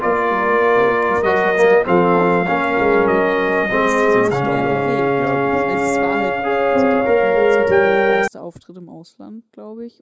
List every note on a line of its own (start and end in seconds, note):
0.00 1.25 A#3
0.00 1.22 F4
0.00 1.87 A#4
0.00 1.22 D5
1.22 1.86 F#3
1.22 1.55 F#4
1.22 1.83 D#5
1.56 1.84 A#3
1.84 2.47 F3
1.84 2.45 C4
1.84 2.46 A4
1.84 3.07 F5
2.46 2.78 A#3
2.46 3.69 C#4
2.46 3.69 A#4
2.79 3.07 G#3
3.07 3.68 F#3
3.07 4.29 D#5
3.69 4.31 G#3
3.69 4.31 C4
3.69 6.46 G#4
4.30 5.52 C#3
4.30 6.43 C#4
4.30 7.67 F5
5.52 6.73 C#4
6.43 7.04 G#4
6.43 8.28 C#5
6.73 7.04 C4
7.05 7.34 A#3
7.05 8.27 A#4
7.34 7.65 G#3
7.68 8.28 G3
7.68 8.28 G5